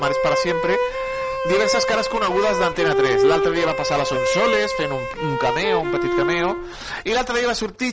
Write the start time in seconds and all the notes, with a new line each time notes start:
0.00 C5
0.46 B4
0.91 C5
2.29 B4
2.77 G4
3.54 C5
5.15 A#4
5.62 A4
5.82 F4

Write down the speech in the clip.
Mares para siempre, diverses cares conegudes d'Antena 3. L'altre dia va passar la Sonsoles fent un, un cameo, un petit cameo, i l'altre dia va sortir